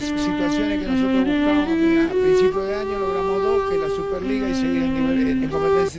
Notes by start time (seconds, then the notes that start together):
0.00 D4
0.86 C4
1.25 D4
1.66 E4
2.09 F#4
2.52 G4
4.22 C4
5.50 G4